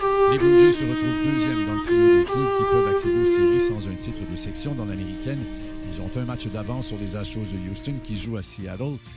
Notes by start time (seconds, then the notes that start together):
0.00 G4
0.40 F4
0.74 D#4
1.86 F4
2.27 G4
3.03 F4
3.75 D#4